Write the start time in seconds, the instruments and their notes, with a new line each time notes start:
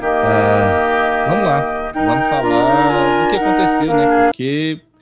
0.00 bassoon D#3, clarinet A#3, oboe G4, flute D#5
1.93 clarinet D#4, bassoon D#4, oboe A#4, flute G5
2.40 bassoon D4, clarinet F4, flute A#5
2.65 clarinet D#4
2.88 clarinet F4, flute G#5
3.35 bassoon D#4, clarinet D#4, flute F#5
3.86 bassoon A#3, clarinet D4, flute F5
4.08 oboe G#4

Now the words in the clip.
Uh, vamos lá, vamos falar do que aconteceu, né? Porque